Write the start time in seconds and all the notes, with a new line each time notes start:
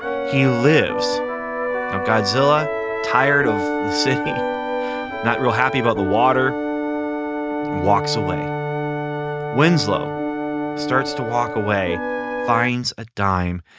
0.00 A#3 C#4 C#5 F#5
0.87 B3 D4 B4 D5
1.27 E4
1.72 F#4
2.53 C#4 E4 A4 E5
3.40 D4 F#5
4.24 B3 B4 G5
5.08 C#4 E4 A4
5.95 D4 F#5
7.61 D3
10.15 D4
11.01 C#4
11.84 B3 B4 G#5